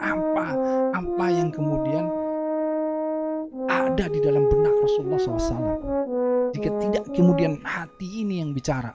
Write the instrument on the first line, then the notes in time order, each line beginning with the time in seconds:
horn
0.00 D#4
0.46 C4
1.02 F4
1.49 D#4
3.51 C4
4.04 G#4
5.03 F#4
5.28 E4
5.54 D#4
5.81 C#4
6.05 B3
6.54 G#3
7.06 C#4